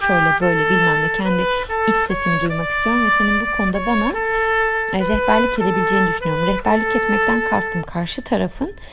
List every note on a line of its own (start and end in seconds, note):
0.00 0.41 G4
0.41 1.23 A4
1.24 1.65 B4
1.69 2.09 A4
2.09 2.49 C#5
2.49 3.73 D5
3.73 4.13 C#5
4.13 4.96 A4
4.99 5.59 B4
5.59 6.20 A4
6.20 6.62 B4
6.64 7.88 A4